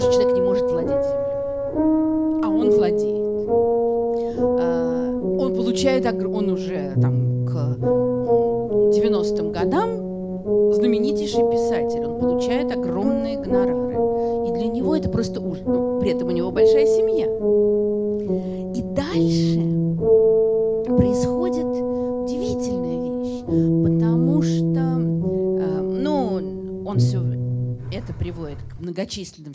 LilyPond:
\new Staff \with { instrumentName = "tuba" } { \time 4/4 \tempo 4 = 69 b4 cis'4 dis'4 gis4 | ais4 b4 fis2 | b,4 b8 ais8 gis4 fis4 | gis4 ais4 b4 cis'8 b8 |
ais4 fis4 b4 a4 | gis4 fis4 e4 a4 | b2. e4~ | e4 fis2 b,4 | }